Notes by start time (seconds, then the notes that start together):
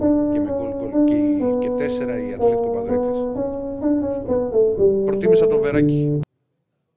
0.00 D4
0.45 C#4
0.92 D4
1.39 B3
2.39 A#3
2.88 B3
3.35 C#4
3.81 D4
4.01 C#4
4.28 B3
4.52 A3
4.78 G3
5.23 A3
5.72 D3